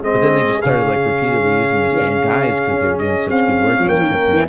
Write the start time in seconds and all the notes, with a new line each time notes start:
0.00 G#3 C4 G#4 D#5
0.61 C#3 C#4 F5
2.70 C#4
2.98 D#5
3.29 C4 F5
3.87 A#3 A#4 G5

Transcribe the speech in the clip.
but then they just started like repeatedly using these same Yeah. Mm-hmm. guys because they were doing such good work. They just kept bringing